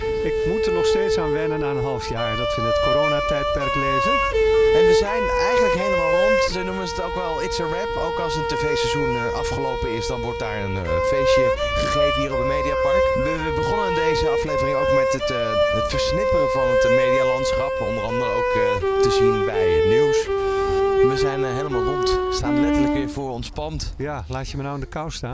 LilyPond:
\new Staff \with { instrumentName = "violin" } { \time 4/4 \tempo 4 = 83 a'2. d''4~ | d''4 cis''4 a'4 b'4 | c''4 ais'2.~ | ais'2. c''4 |
d''4 c''4. ais'4. | c''4 d''4 c''2~ | c''4 b'4 g'4 a'4 | g'2 fis'4 d'4 | }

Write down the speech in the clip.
ik moet er nog steeds aan wennen na een half jaar dat we in het coronatijdperk leven. En we zijn eigenlijk helemaal rond. Ze noemen het ook wel It's a Rap. Ook als een tv-seizoen uh, afgelopen is, dan wordt daar een uh, feestje gegeven hier op het Mediapark. We, begonnen deze aflevering ook met het, uh, het versnipperen van het medialandschap. Onder andere ook te zien bij het nieuws. We zijn helemaal rond. We staan letterlijk weer voor ons pand. Ja, laat je me nou in de kou staan?